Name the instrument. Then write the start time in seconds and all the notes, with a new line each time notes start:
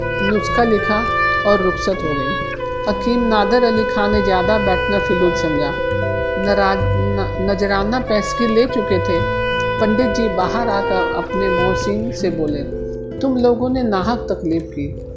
oboe
0.00 B4
0.34 C#5
0.62 D5
1.91 C#5
2.58 B4
8.05 C#5
8.68 B4
10.61 A#4
11.28 B4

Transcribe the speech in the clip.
नुस्खा लिखा और रुखसत हो गई। हकीम नादर अली खान ने ज़्यादा बैठना फिलूल समझा। नाराज़ नजराना पैसकी ले चुके थे। पंडित जी बाहर आकर अपने मोहसिन से बोले, तुम लोगों ने नाहक तकलीफ़ की।